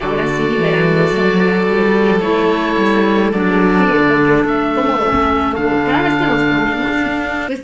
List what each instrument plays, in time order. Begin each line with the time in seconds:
0.00 cello D3, clarinet F#4, violin A4, oboe D5
0.57 cello E3
1.11 cello F#3
1.67 cello G3
2.19 cello A3, clarinet E4, oboe C#5
2.77 cello G3
3.32 cello F#3, clarinet D4, oboe D5
3.89 cello D3
4.44 cello A3, oboe E5
5.01 clarinet C#4
5.55 cello D3, clarinet D4, oboe F5
6.68 cello D4